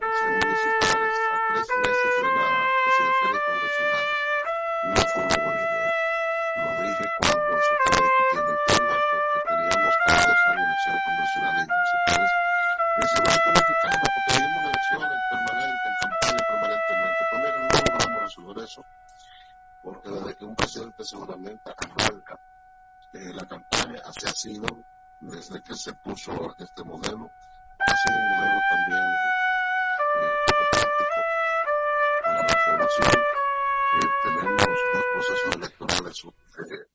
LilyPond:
\new Staff \with { instrumentName = "trumpet" } { \time 4/4 \tempo 4 = 54 a'4. b'8 c''4 d''4 | e''2~ e''8 d''8 c''8 d''8~ | d''8 e''8 f''8 g''4 f''4 e''8~ | e''8 g''4 fis''4 e''4.~ |
e''8 fis''2.~ fis''8~ | fis''1~ | fis''4 g''4 fis''4 d''4 | e''8 d''8 e''8 d''8 cis''4 b'4 | }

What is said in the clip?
municipales a tres meses de la presidencial y congresionales no fue una buena idea. Lo dije cuando se estaba discutiendo el tema, porque teníamos cada dos años elecciones congresionales y municipales. Y se no unificada, porque vivimos elecciones permanentes, en campaña permanentemente. Pues miren, no logramos resolver eso, porque desde que un presidente seguramente arranca eh, la campaña, así ha sido, desde que se puso este modelo, ha sido un modelo también eh, poco práctico para la población. Eh, tenemos dos procesos electorales eh,